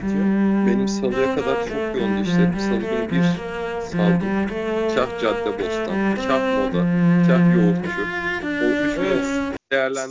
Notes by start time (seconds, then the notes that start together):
0.01 G3
1.12 C4
1.38 A#3
1.69 A3
1.99 G3
2.25 F3
2.53 G3
2.81 A3
3.10 F3
3.35 A#3
3.92 F3
4.20 G3
4.49 A3
5.02 A#3
5.61 A3
5.89 G3
6.16 C4
6.71 F3
7.86 F4
8.41 D4
8.96 C#4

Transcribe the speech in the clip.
bitiyor. Benim salıya kadar çok yoğundu işlerim. Salı günü bir saldım. Kah cadde bostan, kah moda, kah yoğurtçu. O üç evet. gün değerlendirdim.